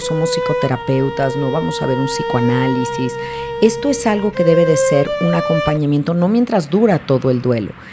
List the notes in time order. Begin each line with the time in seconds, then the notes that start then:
0.00 B4
0.71 A#4
4.34 C5
5.05 D5